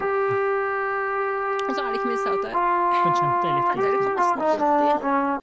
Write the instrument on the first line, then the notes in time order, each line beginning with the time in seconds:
trombone
0.00 G4
2.53 F4
3.76 G4
4.17 F4
4.38 D#4
4.58 D4
5.01 C#4